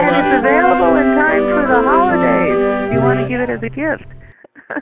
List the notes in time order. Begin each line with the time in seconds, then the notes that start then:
0.00 F3 D4 B4 G5
0.22 G3
0.40 A3 C4 C5 F5
0.60 B3
0.82 C4 G4 E5
1.25 G3 B3 D5
1.50 F4
1.63 A3 C4 E4 C5
1.86 G3
2.08 F3 A4 D5
2.45 G3 B3 G4
2.87 C3 G3 E5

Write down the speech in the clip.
and uh, it's available in time for the holidays if you want to give it as a gift.